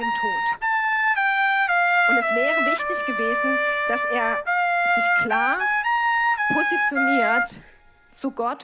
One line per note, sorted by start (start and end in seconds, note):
0.00 0.56 A#5
0.61 1.15 A5
1.15 1.68 G5
1.68 2.21 F5
2.21 2.77 E5
2.78 4.44 D5
4.45 5.29 F5
5.29 5.57 G5
5.58 5.83 G#5
5.83 6.37 A#5
6.37 6.92 G#5
6.94 7.50 F5